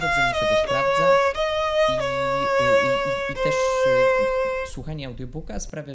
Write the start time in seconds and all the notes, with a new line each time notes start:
0.00 F5
0.32 D#5
0.66 C#5
1.34 D#5
1.99 C#5
3.35 C5